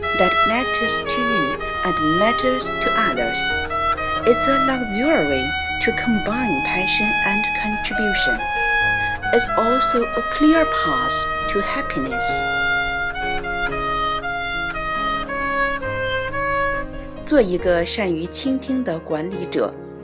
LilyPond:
\new Staff \with { instrumentName = "oboe" } { \time 4/4 \tempo 4 = 114 e''4 dis''4 cis''4 dis''4~ | dis''4 e''4 fis''4 e''8 dis''8 | e''4 fis''2. | gis''2. fis''4 |
gis''4. fis''8 e''4 dis''4~ | dis''2. f''4~ | f''4 fis''8 f''8 dis''4 f''4 | dis''4 cis''4 c''4 cis''4 | }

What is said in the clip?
that matters to you and matters to others. It's a luxury to combine passion and contribution. It's also a clear path to happiness. 做一个善于倾听的管理者，